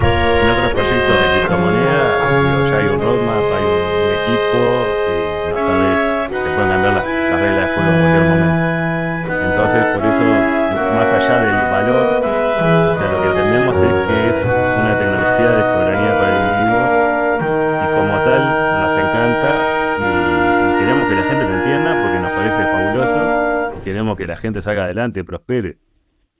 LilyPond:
<<
  \new Staff \with { instrumentName = "clarinet" } { \time 4/4 \tempo 4 = 81 cis''4 dis''4 f''2 | dis''2.~ dis''8 e''8~ | e''8 fis''4 gis''2~ gis''8~ | gis''8 fis''4 e''2 dis''8~ |
dis''8 e''4 dis''4 cis''8 b'4~ | b'8 dis''4 f''2 g''8~ | g''2. f''4 | ais''4 gis''4 g''4 f''4 | }
  \new Staff \with { instrumentName = "oboe" } { \time 4/4 ais'4 c''4 cis''2 | c''2.~ c''8 cis''8~ | cis''8 b'2.~ b'8~ | b'4 a'8 gis'4 fis'4.~ |
fis'8 b'4~ b'16 ais'16 gis'8 ais'4 fis'8~ | fis'4. b'4 ais'4.~ | ais'1~ | ais'1 | }
  \new Staff \with { instrumentName = "horn" } { \time 4/4 f'4 fis'4 gis'2~ | gis'1~ | gis'8 fis'4 e'2~ e'8~ | e'8 dis'4 e'4 cis'4 b8~ |
b4 gis'8 fis'4. e'8 dis'8~ | dis'2~ dis'8 d'4 dis'8~ | dis'2. f'4~ | f'8 dis'8 f'4 dis'4 d'4 | }
  \new Staff \with { instrumentName = "double bass" } { \time 4/4 ais4 gis8 fis8 f8 dis8 cis4 | gis2.~ gis8 cis'8~ | cis'8 dis'4 e'4 e4.~ | e8 b4 cis'4 ais4 b8 |
ais8 gis8 e8 fis4 fis,4 b,8~ | b,8 b4 ais8 gis8 ais4 dis8~ | dis2~ dis16 dis'8. d'4~ | d'2 dis'4 ais4 | }
>>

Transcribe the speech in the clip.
en otros proyectos de criptomonedas, ya hay un roadmap, hay un, equipo y no sabes, te pueden cambiar las reglas de juego en cualquier momento. Entonces, por eso, más allá del valor, o sea, lo que entendemos es que es una tecnología de soberanía para el individuo y como tal nos encanta y, queremos que la gente lo entienda porque nos parece fabuloso y queremos que la gente salga adelante prospere.